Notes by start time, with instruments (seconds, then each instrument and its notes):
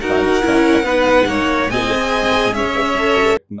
0.00 cello D#4, viola F#4, violin A#4 F#5
0.41 cello C#4, viola E4
0.83 cello B3, viola D#4, violin B4
1.26 cello A#3, violin C#5
1.68 cello C4, viola G#4, violin D#5 G#5
2.52 cello C#4, violin C#5 E5
2.98 viola A4